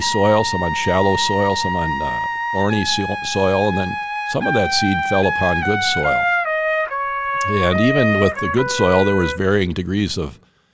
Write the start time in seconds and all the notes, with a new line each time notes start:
0.00 A#5
2.69 G#5
4.40 G5
5.23 G#5
5.62 F#5
6.04 F5
6.45 D#5
6.89 C#5
7.70 D#5
8.35 C#5
8.57 B4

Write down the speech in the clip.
soil, some on shallow soil, some on uh, thorny soil, and then some of that seed fell upon good soil. And even with the good soil, there was varying degrees of